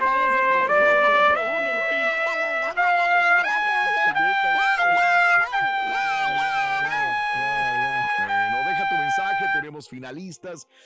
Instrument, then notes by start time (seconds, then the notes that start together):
trumpet
0.00 C5
0.68 D5
1.35 E5
2.76 F5
3.44 G#5
4.14 G5
4.77 F5
5.51 G5
6.89 G#5
8.28 G5